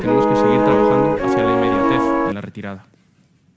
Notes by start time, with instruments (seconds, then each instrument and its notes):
0.00 cello G#3, saxophone D#4 G#4, flute B4
1.17 cello A#3, saxophone C#4 F#4, flute C#5
1.76 saxophone E4